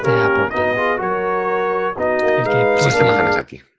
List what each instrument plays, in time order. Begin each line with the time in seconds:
0.00 tuba A#3, trombone C#4, horn G4, trumpet A#4
0.50 tuba B3, trombone D#4, horn F#4, trumpet D#5
0.76 trombone F4, horn G#4
0.97 tuba F#3, trombone F#4, horn A#4, trumpet C#5
1.96 tuba B3, trombone D#4, horn F#4, trumpet D#5
2.22 tuba A#3
2.43 tuba G#3, horn B4, trumpet F5
2.91 tuba A#3, trombone D4, horn A#4
3.17 horn G#4